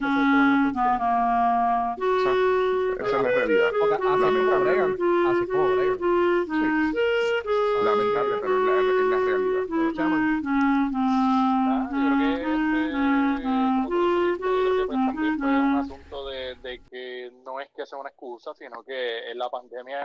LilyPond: \new Staff \with { instrumentName = "clarinet" } { \time 4/4 \tempo 4 = 121 cis'4. b8 ais2 | fis'2 gis'8 b'8 ais'8 gis'8 | fis'2 f'4 fis'4 | f'4 dis'4 ais'4 gis'4~ |
gis'4 fis'2~ fis'8 e'8 | dis'4 cis'4 c'2 | cis'4 dis'4 cis'4 c'4 | f'4 fis'4 c'8 dis'8 cis'4 | }